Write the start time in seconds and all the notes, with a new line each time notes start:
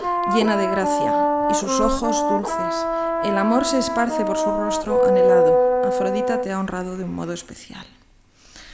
0.00 F4
0.42 E4
0.81 D4
1.63 C4
2.01 D4
2.47 E4
4.08 D#4
4.86 B3